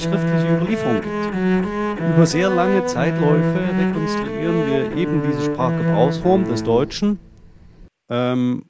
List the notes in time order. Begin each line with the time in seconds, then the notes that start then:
0.00 E3
0.70 A3
1.03 G#3
1.33 F#3
1.63 G#3
1.99 E3
2.31 B3
2.95 E3
3.63 F#3
3.94 G#3
4.26 A3
4.94 D3
5.58 E3
6.20 A2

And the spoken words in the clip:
schriftliche Überlieferung gibt. Über sehr lange Zeitläufe rekonstruieren wir eben diese Sprachgebrauchsform des Deutschen. Ähm,